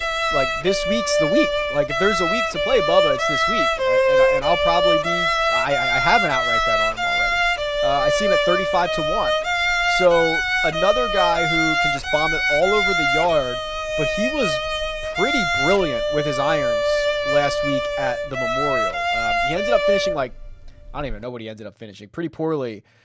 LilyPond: \new Staff \with { instrumentName = "violin" } { \time 4/4 \tempo 4 = 95 e''4 d''2 e''4 | d''4 e''4 c''4 d''4 | e''4 f''4 e''4 f''4 | d''2 dis''4 f''4 |
fis''4 dis''4 f''4 fis''4 | f''4 dis''2. | f''4 d''2.~ | d''4 e''4 f''4 d''4 | }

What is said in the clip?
like this week's the week. Like if there's a week to play Bubba, it's this week, and and I'll probably be. I I have an outright bet on him already. Uh, I see him at 35 to one. So another guy who can just bomb it all over the yard, but he was pretty brilliant with his irons last week at the Memorial. Um, he ended up finishing like I don't even know what he ended up finishing pretty poorly,